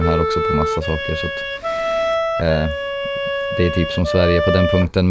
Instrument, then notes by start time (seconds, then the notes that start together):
clarinet
0.00 A4
0.80 C#5
1.62 E5
2.46 C#5
4.03 D5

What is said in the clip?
här också på massa saker. Så att, eh, det är typ som Sverige på den punkten.